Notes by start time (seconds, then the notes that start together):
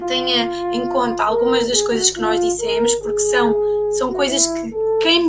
0.00 F4
1.28 A#4
1.71 G#4
1.91 F#4
2.16 F4
2.59 A#4
3.00 G#4
4.08 F#4
4.27 E4
4.71 A4